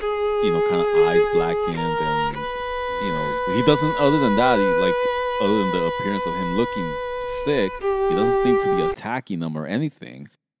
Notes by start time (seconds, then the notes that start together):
0.00 G#4
1.75 A#4
2.34 B4
7.80 G4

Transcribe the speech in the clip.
you know, kind of eyes blackened, and you know, he doesn't. Other than that, he, like other than the appearance of him looking sick, he doesn't seem to be attacking them or anything.